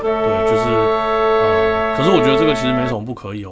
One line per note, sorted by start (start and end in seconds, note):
0.00 2.91 A3
0.00 2.90 A4
0.00 2.92 C#5
0.00 2.92 E5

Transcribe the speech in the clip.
对，就是，呃，可是我觉得这个其实没什么不可以哦。